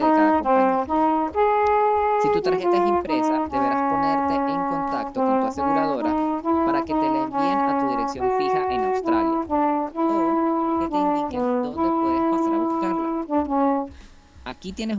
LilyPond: \new Staff \with { instrumentName = "saxophone" } { \time 4/4 \tempo 4 = 138 dis'4 c'4 dis'4 gis'4~ | gis'4. fis'8 f'4 dis'4 | cis'2.~ cis'8. c'16~ | c'8. cis'4 dis'4 e'4 dis'16~ |
dis'8. cis'2 fis'4~ fis'16~ | fis'8. e'4 d'4 e'4~ e'16~ | e'4 d'4 b4 e'4~ | e'2~ e'8 d'8 cis'4 | }